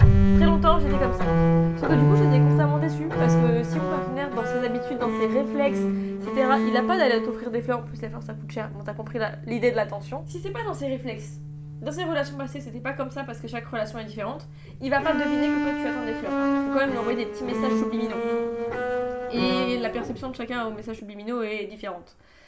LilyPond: \new Staff \with { instrumentName = "double bass" } { \time 4/4 \tempo 4 = 96 g4. fis8 e4 d4~ | d4 e4 fis4 b4 | a4 g4 a2 | d1~ |
d1~ | d1 | d'2 cis'4 gis4 | a4 ais4 b4 fis4 | }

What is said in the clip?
Très longtemps j'étais comme ça. Sauf que du coup, j'étais constamment déçue parce que si mon partenaire, dans ses habitudes, dans ses réflexes, etc., il a pas d'aller t'offrir des fleurs, en plus les fleurs ça coûte cher, bon t'as compris l'idée de l'attention. Si c'est pas dans ses réflexes, dans ses relations passées, c'était pas comme ça parce que chaque relation est différente, il va pas deviner que toi tu attends des fleurs. Hein. Faut quand même lui envoyer des petits messages subliminaux. Et la perception de chacun aux messages subliminaux est différente.